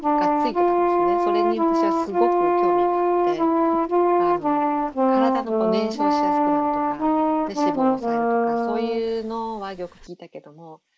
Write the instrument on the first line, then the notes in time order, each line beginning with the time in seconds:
saxophone
0.00 D4
0.51 F4
1.54 E4
2.09 F4
3.35 E4
3.87 F4
4.39 D4
4.93 C4
5.44 A3
5.95 D4
6.97 D#4
7.52 D4
7.75 C4
7.98 A#3